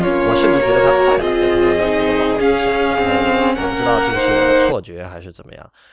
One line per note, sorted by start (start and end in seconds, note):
0.00 1.20 A#3
0.00 0.62 C#4
0.00 0.59 F4
0.00 1.20 C#5
0.61 1.20 F#4
0.61 1.18 A#4
1.18 2.38 C4
1.18 1.79 F4
1.18 3.54 G#4
1.18 2.38 D#5
1.79 2.38 D#4
2.38 4.14 C#4
2.38 2.98 C#4
2.38 3.54 F5
2.98 3.57 C4
3.54 4.72 A#3
3.54 4.14 A#4
3.54 4.72 F#5
4.14 4.72 D#4
4.14 4.72 C5